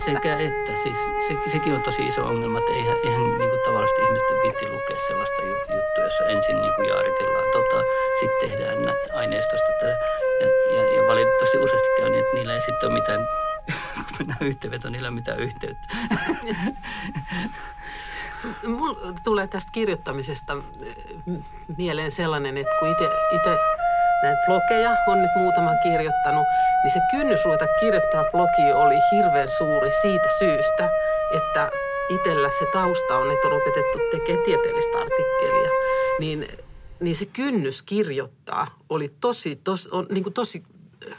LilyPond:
\new Staff \with { instrumentName = "flute" } { \time 4/4 \tempo 4 = 53 gis'2 ais'4 c''4 | cis''4 dis''4 c''4. cis''8 | dis''4 c''2 dis''4 | gis''1~ |
gis''1 | dis''4 f''2 fis''4 | dis''4 f''4 dis''2 | cis''4 c''4 ais'4 c''4 | }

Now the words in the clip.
Sekä että. Siis se, sekin on tosi iso ongelma, että eihän, eihän niin kuin tavallisesti ihmiset viitti lukea sellaista juttua, jossa ensin niin kuin jaaritellaan tota, sitten tehdään aineistosta tätä. Ja, ja, ja valitettavasti useasti käy niin, että niillä ei sitten ole mitään kun mennään yhteenvetoon, niillä ei ole mitään yhteyttä. Mulla tulee tästä kirjoittamisesta mieleen sellainen, että kun itse näitä blogeja on nyt muutama kirjoittanut, niin se kynnys ruveta kirjoittaa blogi oli hirveän suuri siitä syystä, että itsellä se tausta on, että on opetettu tekemään tieteellistä artikkelia, niin, niin se kynnys kirjoittaa oli tosi, tosi, on, niin kuin tosi